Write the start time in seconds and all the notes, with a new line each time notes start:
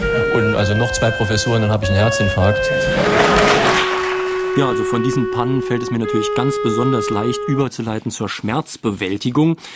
0.00 A#4
0.56 C5
1.81 C#5
2.39 C5
3.01 G#4
3.60 F#4
6.00 G#4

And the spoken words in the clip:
Und also noch zwei Professoren, dann habe ich einen Herzinfarkt. Ja, also von diesen Pannen fällt es mir natürlich ganz besonders leicht überzuleiten zur Schmerzbewältigung.